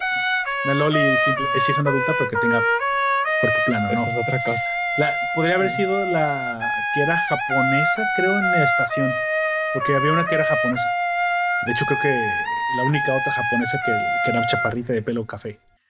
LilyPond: \new Staff \with { instrumentName = "trumpet" } { \time 4/4 \tempo 4 = 130 fis''4 cis''4 dis''4 cis''4 | b'4 ais'4 cis''4 dis''4 | f''1~ | f''2~ f''16 gis''4. fis''16 |
gis''16 f''4 fis''4 f''4 dis''8.~ | dis''4~ dis''16 cis''4 dis''4 f''8.~ | f''4~ f''16 gis''4.~ gis''16 ais''4 | gis''4. fis''8 f''2 | }